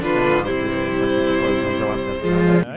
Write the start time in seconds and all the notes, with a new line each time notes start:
0.00 D3 D4 F4 B4
0.43 C3 G3 E4 C5
2.20 F3 G#3 F4